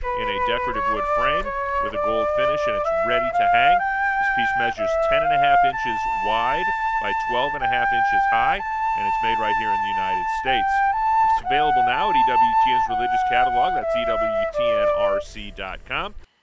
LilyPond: \new Staff \with { instrumentName = "flute" } { \time 4/4 \tempo 4 = 126 b'4. cis''8 d''4 cis''4 | d''2 e''4 f''4 | g''2 e''4 f''4 | a''1 |
g''2 a''2~ | a''2 g''4 a''4 | fis''4 a''2 fis''4~ | fis''4 e''4. d''4. | }